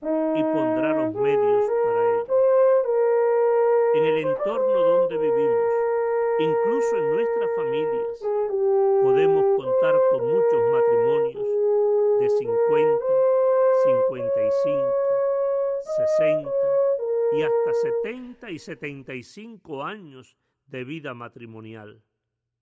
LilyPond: \new Staff \with { instrumentName = "horn" } { \time 4/4 \tempo 4 = 106 dis'2 gis'4 ais'4 | c''4 ais'2~ ais'8 c''16 d''16 | c''4 ais'2.~ | ais'2~ ais'8 gis'8 g'4~ |
g'4 c''4 ais'2 | gis'2 ais'4 c''4~ | c''4 cis''2. | dis''4 cis''4 ais'2 | }